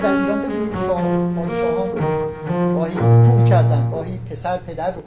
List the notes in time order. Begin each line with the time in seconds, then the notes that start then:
0.00 C#4
0.48 G#3
0.74 F#3
0.99 F3
1.47 A#3
1.99 D#3
2.47 F3
2.98 A#2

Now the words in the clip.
در ایران ببینید شاه پادشاهان گاهی کور کردن گاهی پسر پدر رو